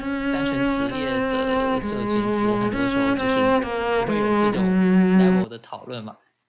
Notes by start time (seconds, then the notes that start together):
0.00 C#4
0.90 C4
1.81 G#3
2.72 C#4
3.17 C4
3.62 A#3
4.07 G#3
4.55 F#3